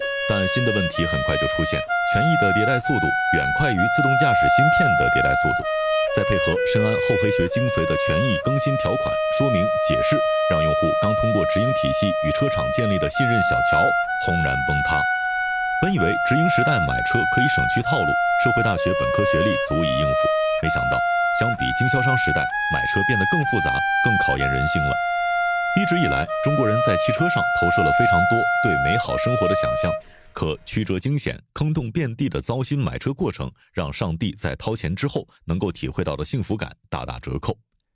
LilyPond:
\new Staff \with { instrumentName = "clarinet" } { \time 4/4 \tempo 4 = 64 cis''4 dis''4 f''4 fis''4 | f''2 dis''8 cis''8 b'4 | cis''4 dis''2.~ | dis''2 f''4 fis''4~ |
fis''4 f''4 fis''4 f''4 | cis''4 dis''4 f''4 fis''4 | gis''4 g''4 f''2 | dis''4 f''2 dis''4 | }